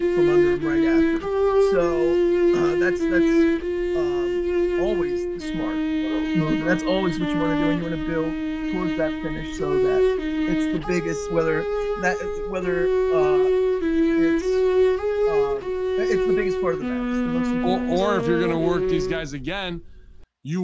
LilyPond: \new Staff \with { instrumentName = "viola" } { \time 4/4 \tempo 4 = 100 f'4 e'4 g'4 f'4~ | f'4 e'4 f'2~ | f'4 dis'2. | d'4 dis'2. |
fis'4 dis'4 gis'2~ | gis'4 fis'2 e'4 | fis'4 gis'4 fis'2 | b2 ais4 fis4 | }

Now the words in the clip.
from under him right after. So uh, that's that's um, always the smart move. That's always what you want to do and you want to build towards that finish so that it's the biggest whether that whether uh it's um It's the biggest part of the match. It's the most Or, important. or if you're going to work these guys again, you